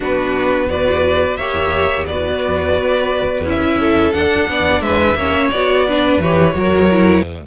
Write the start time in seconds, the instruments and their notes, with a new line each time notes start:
0.00 cello B3, viola D4, violin F#4 B4
0.68 viola F#4, violin B4 D5
1.36 cello A#3, viola G4, violin C#5 E5
2.06 cello B3, viola F#4, violin B4 D5
3.44 cello C#4, viola E4, violin E5
3.79 violin A4
4.12 viola D4, cello D4, violin F#5
4.49 cello B3, violin D5
4.80 cello G#3, violin B4 E5
5.14 cello A#3, viola C#4, violin C#5
5.50 cello B3, viola F#4, violin D5
5.86 viola D4, violin B4
6.19 cello E3, viola G4, violin C#5
6.52 cello F#3, viola F#4
6.58 violin A#4
6.91 viola E4